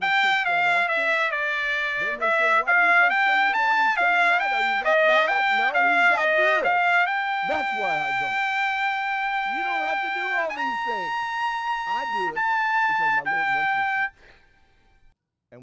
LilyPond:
\new Staff \with { instrumentName = "trumpet" } { \time 4/4 \tempo 4 = 136 g''4 f''4 e''4 d''4~ | d''4 e''4 f''4 g''4 | a''4 f''4 g''4 dis''4 | g''4 f''4 dis''4 f''4 |
g''1~ | g''2.~ g''8. gis''16 | ais''1 | a''2 g''2 | }